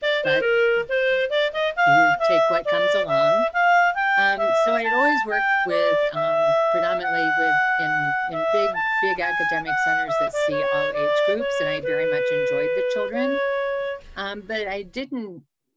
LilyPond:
\new Staff \with { instrumentName = "clarinet" } { \time 4/4 \tempo 4 = 137 d''8 c''8 ais'4 c''4 d''8 dis''8 | f''4 e''4 d''4 e''4 | f''4 g''4 e''4 a''4 | g''4 d''4 e''2 |
fis''2. e''4 | a''4 gis''4 fis''4 e''8 d''8 | cis''4 d''4 cis''4 b'4~ | b'2 cis''2 | }